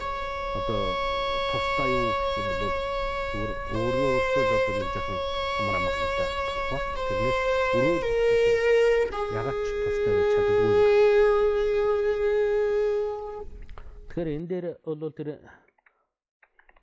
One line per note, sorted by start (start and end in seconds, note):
0.00 3.74 C#5
3.74 4.81 C5
4.81 6.95 C#5
6.95 8.02 C5
8.02 9.09 A#4
9.11 13.40 G#4